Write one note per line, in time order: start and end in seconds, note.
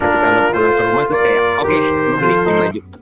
0.00 0.55 A#3
0.00 0.52 D4
0.00 1.09 F4
0.00 0.53 A#4
0.52 1.09 A3
0.52 1.61 F4
0.52 1.08 C5
1.09 1.64 A#3
1.09 2.18 A#4
1.09 1.65 D5
1.63 2.19 D#3
1.63 2.17 G4
1.63 2.71 C5
2.18 2.71 F3
2.18 2.45 F4
2.18 2.71 A4
2.45 2.71 D#4